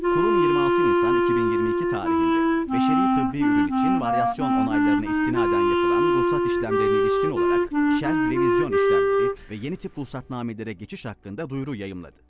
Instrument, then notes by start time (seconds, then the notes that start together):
clarinet
0.00 F4
2.02 E4
2.66 C4
3.38 D4
3.67 C4
4.00 A#3
4.36 C4
4.68 D4
5.02 D#4
5.32 F4
6.67 G4
7.32 F4
7.71 D4
8.00 D#4
8.32 F4
8.68 G4